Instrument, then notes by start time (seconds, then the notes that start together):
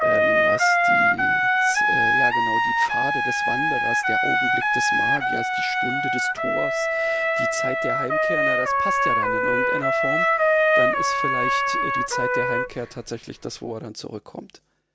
trumpet
0.00 D#5
0.58 F5
1.17 F#5
1.74 G#5
2.31 A#5
2.88 G#5
4.03 F#5
4.61 G#5
5.20 F#5
6.36 E5
8.09 D#5
8.65 C#5
9.23 B4
9.82 E5
10.38 D#5
10.93 C#5
12.11 B4